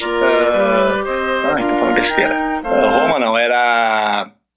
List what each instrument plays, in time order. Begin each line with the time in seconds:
0.00 bassoon A#3, clarinet F4, oboe A#4, flute D5
0.52 bassoon G3, clarinet G4, oboe B4
1.04 bassoon C4, oboe C5, flute D#5
1.56 bassoon D4, clarinet F4, oboe A#4, flute F5
2.08 bassoon D#4, clarinet D#4, flute G5
2.62 bassoon A3, clarinet C4, oboe C5, flute F5